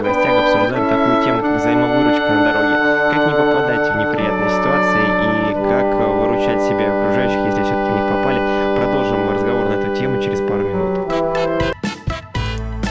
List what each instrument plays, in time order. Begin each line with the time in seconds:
0.00 bassoon B3, saxophone B4, oboe G5
0.06 horn D4
0.70 bassoon C#4, horn E4, saxophone A4, oboe E5
1.41 bassoon D4, horn D4, oboe F#5
2.78 bassoon D3
4.16 bassoon F#3, oboe D5
5.53 bassoon G3, saxophone G4, oboe B4
10.72 bassoon F#3
11.03 bassoon E3, horn E4
11.41 oboe C5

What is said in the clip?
в гостях. Обсуждаем такую тему, как взаимовыручка на дороге. Как не попадать в неприятные ситуации и как выручать себя и окружающих, если все-таки в них попали. Продолжим разговор на эту тему через пару минут.